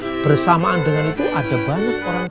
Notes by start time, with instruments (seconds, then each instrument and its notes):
0.00 cello C4, viola E4, violin G4 E5
0.58 cello B3, viola A4, violin C5 F#5
0.88 cello A3
1.16 cello B3, viola D4, violin B4 G5
1.42 cello C#4, viola E4
1.72 cello D4, viola F#4, violin A4 F#5
1.99 viola G#4, violin B4